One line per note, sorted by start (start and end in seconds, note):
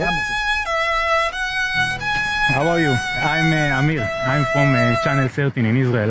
0.00 0.65 G#5
0.65 1.31 E5
1.32 1.98 F#5
2.00 2.60 G#5
2.60 3.91 F#5
3.97 5.27 E5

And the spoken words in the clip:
Veamos esto. How are you? I'm uh, Amir. I'm from uh, Channel 13 in Israel.